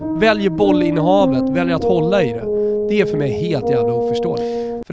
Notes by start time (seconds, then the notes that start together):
0.00 D#4
0.63 D4
1.18 C4
1.79 A#3
2.39 G#3
3.62 A#3